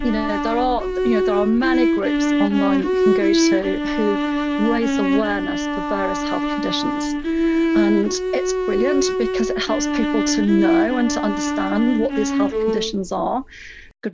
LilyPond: \new Staff \with { instrumentName = "viola" } { \time 4/4 \tempo 4 = 149 d'2 fis'2 | e'4 d'4~ d'16 cis'8. fis'4 | e'4 d'2. | cis'4 d'2.~ |
d'2 e'2 | fis'1 | d'2 e'4 d'4~ | d'2 cis'4 a4 | }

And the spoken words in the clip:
you know, there are, you know, there are many groups online that you can go to who raise awareness for various health conditions. And it's brilliant because it helps people to know and to understand what these health conditions are got